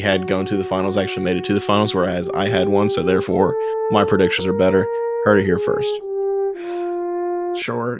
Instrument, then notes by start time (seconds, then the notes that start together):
horn
0.02 F#4
2.21 G4
3.28 A4
4.35 A#4
5.44 G#4
6.00 G4
6.54 F4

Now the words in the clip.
had going to the finals actually made it to the finals, whereas I had one. So therefore, my predictions are better. Heard it here first. Sure,